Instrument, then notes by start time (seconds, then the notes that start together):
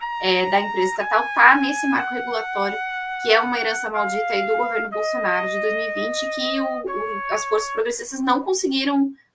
trumpet
0.00 A#5
0.99 G#5
1.95 F#5
3.93 F5
4.91 D#5
6.86 C#5